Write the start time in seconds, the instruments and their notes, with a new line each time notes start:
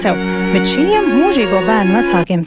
0.00 cello F#3, viola C#4, violin A#4 F#5
0.89 cello C#4, viola F4, violin C#5 G#5
1.38 cello A#3, viola F#4, violin A#5
1.59 cello B3
1.80 cello C#4, viola F4, violin G#5
2.04 violin B4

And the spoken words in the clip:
sev. Bet šiem mūžīgo bērnu vecākiem